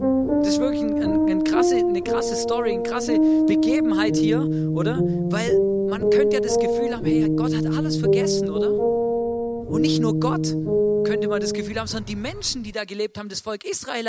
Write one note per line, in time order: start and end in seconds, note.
0.00 0.25 C4
0.28 1.04 D4
1.05 1.53 D#4
1.53 2.04 F4
2.05 3.06 A#3
3.06 4.07 D#4
4.07 4.95 D#3
4.95 5.45 F3
5.47 5.98 G3
6.00 6.47 G#3
6.47 6.98 A#3
7.02 8.02 D#3
8.02 8.52 G3
8.52 8.78 G#3
8.78 9.67 A#3
9.69 10.65 D#3
10.65 11.67 G#3